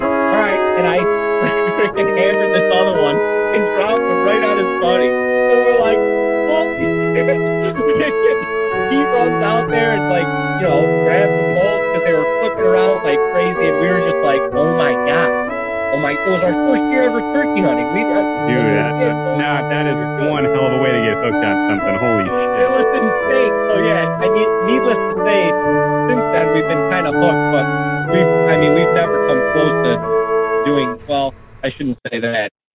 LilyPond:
<<
  \new Staff \with { instrumentName = "trumpet" } { \time 4/4 \tempo 4 = 62 gis'4 cis''4 dis''4 b'4 | cis''4 dis''4 e''2 | cis''2 fis''4 e''4~ | e''4 cis''2 d''4 |
e''4 fis''2.~ | fis''4 e''4 fis''8 e''8 d''4~ | d''4 cis''4 d''4 e''4 | fis''4 e''4 d''4 cis''4 | }
  \new Staff \with { instrumentName = "horn" } { \time 4/4 e'8 fis'8 gis'4 ais'4 gis'4 | fis'2 e'4 gis'4 | a'2. gis'4 | b'4 a'4 cis''4 b'4 |
a'1~ | a'2. b'4~ | b'4 a'2.~ | a'4 gis'8 a'8 b'8 gis'8 a'4 | }
  \new Staff \with { instrumentName = "trombone" } { \time 4/4 cis'8 dis'8 e'4 dis'2 | cis'4 b2 e'4~ | e'4 fis'4 d'8 cis'8 b4 | e'4. fis'8 g'4 fis'4 |
e'4 d'2.~ | d'4 cis'4 d'8 e'8 fis'4 | e'2 d'4. cis'8 | d'8 cis'8 b4 e'2 | }
  \new Staff \with { instrumentName = "tuba" } { \time 4/4 cis'4 gis4 g4 gis4 | ais4 b4 gis4 e4 | a4 fis8 e8 d4 e4 | gis4 a4 ais4 b4 |
cis'4 d'2 d4~ | d4 a4 d'8 cis'8 b8 a8 | gis8 e8 a8 g8 fis8 d8 a4 | d4 e8 fis8 gis8 e8 a4 | }
>>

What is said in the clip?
all right. And I freaking hammered this other one and dropped him right on his buddy. And we're like, holy shit! He runs out there and like you know grabs them both because they were flipping around like crazy, and we were just like, oh my god. Oh my! It was our first year ever turkey hunting. We, uh, we Dude, that's had a, no nah, that is we one hell of a way to get hooked on something. Holy shit. It was insane. So yeah, I need needless to say, since then we've been kind of hooked, but we've I mean we've never come close to doing well. I shouldn't say that,